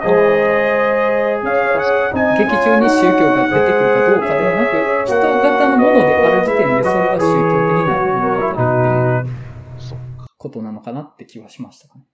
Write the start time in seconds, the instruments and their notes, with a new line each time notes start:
0.00 tuba G#3, trombone G#4, horn C5, trumpet D#5
1.42 tuba C#4, horn C#5, trumpet F5
1.78 trumpet F#5
2.11 tuba C4, trombone D#4, horn D#5, trumpet G#5
2.46 tuba C#4, trombone F4, horn C#5
2.80 tuba D#4, trombone F#4, trumpet F#5
3.50 tuba G#3, trombone G#4, horn C5
4.20 tuba C#4, horn C#5, trumpet E5
5.07 tuba A#3, trombone F#4, trumpet F#5
5.78 tuba B3, horn B4, trumpet D#5
6.15 tuba A#3
6.45 tuba G#3, trombone E4, trumpet E5
6.82 tuba F#3, trombone F#4, trumpet D#5
7.17 tuba E3, trombone G#4, trumpet C#5
7.86 tuba F#3, trombone F#4
8.21 horn A#4
8.40 trombone E4
8.54 tuba B2, trombone D#4, horn F#4, trumpet B4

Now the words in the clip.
ああああ。、まあそう確か劇中に宗教が出てくるかどうかではなく、人型のものである時点で、それは宗教的な物語ってう。いうんそっか、ことなのかなって気はしましたかね。